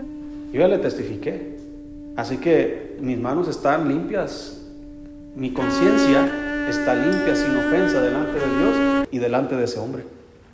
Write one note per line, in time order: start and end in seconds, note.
0.00 5.58 D4
5.60 6.27 C#4
6.27 8.36 D4
8.38 9.05 C#4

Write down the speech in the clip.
Yo ya le testifiqué. Así que mis manos están limpias, mi conciencia está limpia, sin ofensa, delante de Dios y delante de ese hombre.